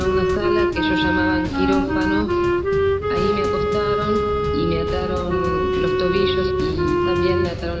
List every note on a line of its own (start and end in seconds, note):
0.00 0.38 F#4
0.40 0.72 F4
0.72 1.47 D#4
1.49 1.86 C#4
1.86 2.23 D#4
2.25 2.62 F4
2.62 3.00 G4
3.00 5.25 G#4
5.28 6.75 F#4
6.75 7.50 F4